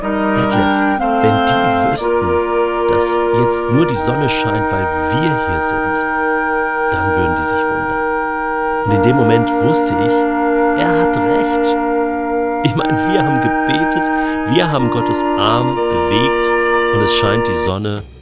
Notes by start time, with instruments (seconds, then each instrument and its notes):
0.00 bassoon G3, clarinet D#4, oboe A#4, flute D#5
0.49 clarinet D4, flute G5
0.97 bassoon A3, clarinet C4, oboe C5, flute F5
1.96 bassoon A#3, clarinet F4, oboe A#4, flute D5
3.93 clarinet D#4, bassoon D#4, flute G5
5.91 bassoon D#3
8.85 bassoon A#3, clarinet D4, flute F5
12.77 clarinet D#4, bassoon D#4, flute G5
14.24 flute G#5
14.76 bassoon D4, clarinet F4, flute A#5
15.74 bassoon A#3, oboe D5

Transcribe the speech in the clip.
Detlef, wenn die wüssten, dass jetzt nur die Sonne scheint, weil wir hier sind, dann würden die sich wundern. Und in dem Moment wusste ich, er hat recht. Ich meine, wir haben gebetet, wir haben Gottes Arm bewegt und es scheint die Sonne